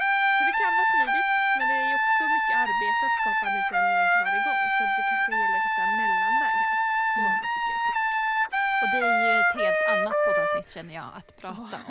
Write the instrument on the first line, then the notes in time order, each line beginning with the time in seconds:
trumpet
0.00 G5
0.53 A5
1.06 G5
1.59 A5
2.65 A#5
3.18 A5
3.44 G5
3.72 F5
4.25 G5
5.30 A5
7.42 A#5
7.93 A5
8.51 G5
9.01 F5
9.56 D#5
10.10 D5